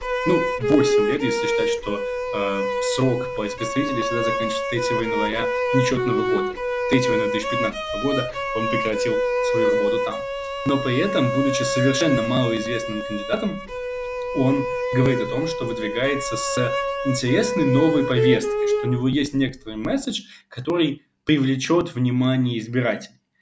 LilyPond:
\new Staff \with { instrumentName = "violin" } { \time 4/4 \tempo 4 = 101 b'4 gis'4 ais'4 b'4~ | b'2 cis''2 | b'8 ais'8 b'4 fis'4 b'4~ | b'8 cis''8 dis''4 cis''4 b'4~ |
b'4 cis''2.~ | cis''2. b'4~ | b'2. cis''4~ | cis''4 b'4. a'8 gis'4 | }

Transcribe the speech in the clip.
Ну, 8 лет, если считать, что э, срок Палате представителей всегда заканчивается 3 января нечетного года. 3 января 2015 года он прекратил свою работу там. Но при этом, будучи совершенно малоизвестным кандидатом, он говорит о том, что выдвигается с интересной новой повесткой, что у него есть некоторый месседж, который привлечет внимание избирателей.